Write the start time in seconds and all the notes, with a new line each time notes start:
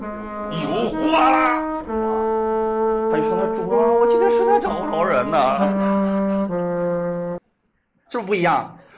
0.00 G#3
0.91 D#4
1.87 A3
3.68 A#3
4.65 G#3
5.56 G3
6.47 F3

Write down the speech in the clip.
有祸了！哇！他就说：“他主啊，我今天实在找不着人呢。”是不是不一样？